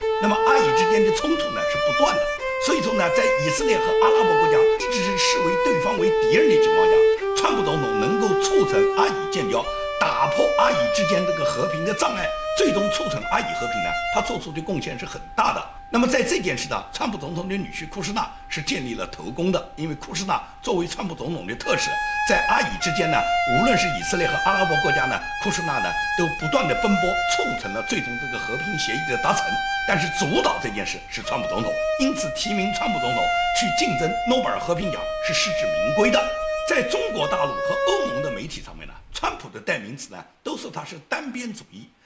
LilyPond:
\new Staff \with { instrumentName = "violin" } { \time 4/4 \tempo 4 = 50 a'4 d''4 c''4 a'4 | b'4 a'4 g'2 | d''2 dis''4 f''4 | g''1~ |
g''2 gis''4 f''4 | g''4 gis''4 f''4 g''4~ | g''2 dis''4 f''4~ | f''4 dis''2 cis''4 | }